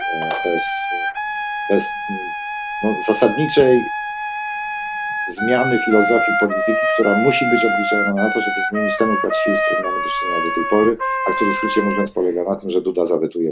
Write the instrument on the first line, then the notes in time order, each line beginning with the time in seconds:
trumpet
0.00 G5
1.14 G#5
5.36 F#5
5.91 F5
6.49 D#5
7.02 F5
8.16 F#5
8.73 D#5
8.98 C#5
9.29 D#5
9.83 C#5
10.99 C5